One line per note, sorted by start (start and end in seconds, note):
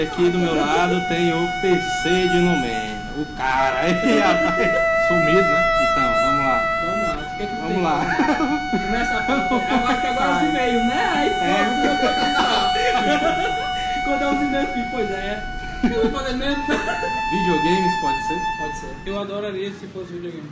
0.00 3.56 F#5
3.56 7.16 E5
7.17 16.47 F#5
16.50 19.17 A5